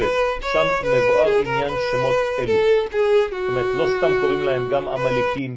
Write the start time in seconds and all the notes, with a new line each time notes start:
0.00 B4
0.42 C#5
0.83 B4
1.25 G#4
1.44 A#4
1.68 B4
2.45 A4
2.92 G#4
3.31 F#4
4.95 B4